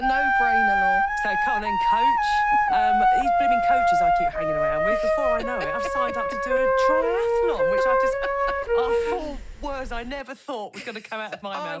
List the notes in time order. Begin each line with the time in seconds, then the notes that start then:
0.00 G5
1.06 G#5
1.64 A#5
2.17 G#5
2.68 F#5
3.23 F5
4.32 D#5
5.41 C#5
6.49 C5
7.01 A#4
7.57 C5
8.11 C#5
8.67 A#4